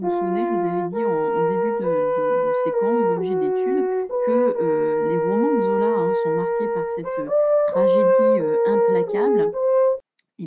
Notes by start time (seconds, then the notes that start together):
0.02 F4
0.92 A#4
1.82 B4
2.73 A#4
3.17 F#4
4.09 B4
4.55 A#4
7.04 C5
7.27 D5
7.73 C5
8.39 A#4
9.07 G#4
9.52 C5